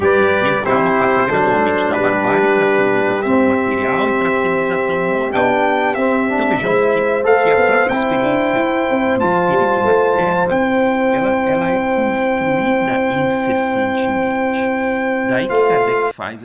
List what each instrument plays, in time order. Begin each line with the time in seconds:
0.00 tuba G3, trombone G4, horn B4, trumpet D5
0.64 tuba C4, trombone E4, horn G4, trumpet C5
1.28 tuba F#3, trombone D4, horn A4
1.93 tuba G3, horn G4, trumpet B4
3.22 trombone C4, tuba C4, trumpet E5
5.32 tuba B3, trombone D4, trumpet G5
5.94 tuba C4, trombone C4, trumpet E5
6.28 trombone D4
6.61 tuba G#3, trombone E4, horn C5
7.23 tuba A3, trombone A4, trumpet F5
7.56 tuba B3
7.88 tuba C4, trombone E4, trumpet G5
8.23 tuba D4
8.54 tuba E4
8.90 tuba C4
9.19 tuba F3, trombone F4, trumpet A5
9.50 tuba G3
9.84 tuba A3
10.17 tuba F3
10.48 tuba C4, trombone E4, trumpet G5
15.48 tuba A3, trombone F4, trumpet F5